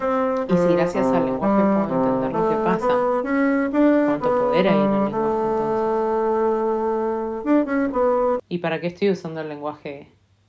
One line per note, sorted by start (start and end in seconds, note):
0.00 0.45 C4
0.48 0.92 F3
0.92 1.39 C3
1.41 1.87 G3
1.87 2.32 C3
2.32 2.78 A3
2.80 3.23 B3
3.23 3.70 C#4
3.72 4.18 D4
4.20 4.64 B3
4.64 5.10 G3
5.11 7.44 A3
7.44 7.65 D4
7.65 7.88 C#4
7.92 8.38 B3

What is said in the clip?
y si gracias al lenguaje puedo entender lo que pasa, ¿cuánto poder hay en el lenguaje entonces? ¿Y para qué estoy usando el lenguaje